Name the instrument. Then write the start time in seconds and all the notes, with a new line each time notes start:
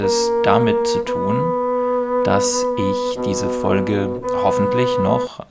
bassoon
0.00 A#3
1.04 B3
3.14 B2
4.21 B3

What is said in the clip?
es damit zu tun, dass ich diese Folge hoffentlich noch